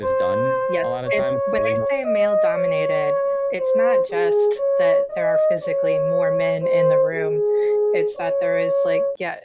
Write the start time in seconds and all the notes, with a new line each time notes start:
0.01 C5
1.03 C#5
2.04 D#5
2.54 C#5
3.58 C5
4.09 G#4
4.56 C#5
5.09 D#5
5.61 C#5
6.60 C5
7.12 G#4
8.14 C#5